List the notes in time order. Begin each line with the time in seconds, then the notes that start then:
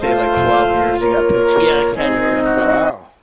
0.00 A3 F4 C5 F5
0.99 A#3 A#4 C#5
1.95 C4 D#4 G#4 D#5
2.44 F#4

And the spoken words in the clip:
say like 12 years you got pictures? Yeah, or like ten years or something. Wow.